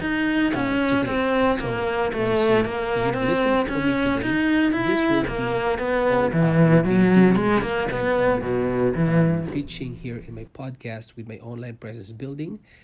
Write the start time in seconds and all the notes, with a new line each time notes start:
0.00 D#4
0.54 C#4
1.05 C4
1.59 A#3
2.12 A3
2.65 A#3
3.13 C4
3.68 C#4
4.21 D#4
4.72 E4
5.27 A#3
5.78 B3
6.33 E3
6.84 F#3
7.35 G#3
7.61 A#3
7.91 B3
8.41 B2
8.94 E3